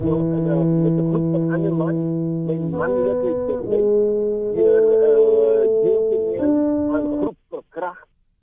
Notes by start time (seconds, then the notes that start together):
0.00 E3
2.71 B3
3.65 G#3
4.55 A3
6.38 D4